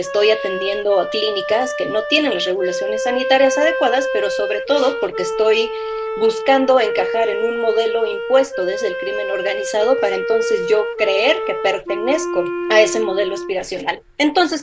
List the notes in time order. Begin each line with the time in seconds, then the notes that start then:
0.00 C#5
0.86 D5
2.55 C5
4.65 A#4
5.11 A4
6.78 A#4
8.49 C5
9.76 A#4
10.95 A4
11.85 F4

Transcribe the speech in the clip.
estoy atendiendo a clínicas que no tienen las regulaciones sanitarias adecuadas, pero sobre todo porque estoy buscando encajar en un modelo impuesto desde el crimen organizado para entonces yo creer que pertenezco a ese modelo aspiracional. Entonces,